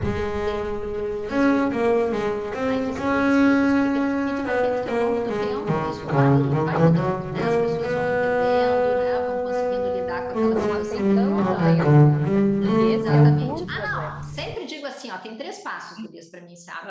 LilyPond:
\new Staff \with { instrumentName = "double bass" } { \time 4/4 \tempo 4 = 142 gis2. cis'4 | ais4 gis4 c'4 cis'4~ | cis'2~ cis'8 b4 ais8~ | ais8 gis4 dis4 cis4 dis8 |
e8 fis4 ais4 b4.~ | b1~ | b8 a8 gis4 g4 fis8 e8 | d4 g4 a4 d4 | }